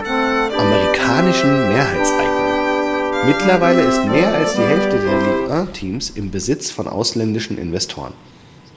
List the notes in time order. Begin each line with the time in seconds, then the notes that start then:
0.00 A3 C4 A4 F#5
0.49 B3 D4 G4 D5
0.97 C4 E5
1.92 B3 D4 G5
3.12 F5
3.40 G3
3.59 C4 E5
4.06 F3 A4 D5
4.33 B3
4.44 A3
4.52 G3 B3 G4
5.03 C3 E4 C5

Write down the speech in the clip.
amerikanischen Mehrheitseignern. Mittlerweile ist mehr als die Hälfte der Ligue 1 Teams im Besitz von ausländischen Investoren.